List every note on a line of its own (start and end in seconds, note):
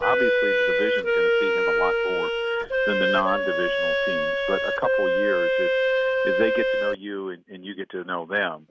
0.00 1.04 B4
1.04 2.64 A#4
2.69 3.23 C5
3.24 4.81 C#5
4.81 6.94 C5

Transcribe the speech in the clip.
Obviously, the division is going to see him a lot more than the non-divisional teams. But a couple years is is they get to know you and, and you get to know them.